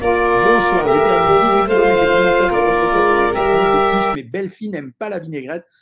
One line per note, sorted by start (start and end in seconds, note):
0.00 0.83 A#3
0.00 0.83 F4
0.00 1.67 A#4
0.00 0.83 D5
0.83 1.24 A3
0.83 1.66 G4
0.83 1.69 E5
1.26 1.66 G3
1.66 2.49 A3
1.66 3.31 F4
1.66 2.49 C5
1.66 2.52 F5
2.49 2.91 A#3
2.49 4.15 A#4
2.49 3.34 D5
2.91 3.33 G#3
3.31 4.15 G3
3.31 4.15 G4
3.31 4.15 E5